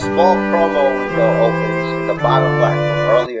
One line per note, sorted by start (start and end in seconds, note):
0.00 1.07 G3
0.00 1.08 D4
0.00 2.16 G4
0.00 1.09 B4
1.09 2.18 E3
1.09 2.19 E4
1.09 2.18 C5
2.16 3.26 D3
2.16 3.26 F4
2.16 2.70 A4
2.16 3.26 D5
2.70 3.25 B4